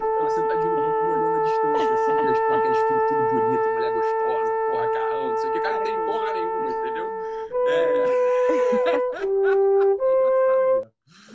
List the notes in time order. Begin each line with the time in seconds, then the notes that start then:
0.00 A4
7.50 B4
9.19 G4
9.98 C5